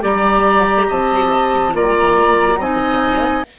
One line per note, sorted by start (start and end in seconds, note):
0.00 0.89 G3
0.00 1.71 G4
0.00 0.87 D5
0.00 0.89 A#5
0.87 1.74 C4
0.87 1.73 D#5
0.87 1.75 A5
1.72 2.58 A#3
1.72 2.57 F4
1.72 2.59 D5
1.72 2.62 A#5
2.58 3.44 C4
2.58 3.44 D#4
2.58 3.44 D#5
2.58 3.44 G#5